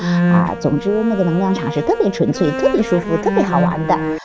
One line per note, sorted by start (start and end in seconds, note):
0.00 0.47 F3
0.48 2.34 A#3
2.34 2.79 C4
2.79 3.02 A#3
3.03 3.24 G#3
3.24 3.47 G3
3.47 3.71 F3
3.74 4.18 D#3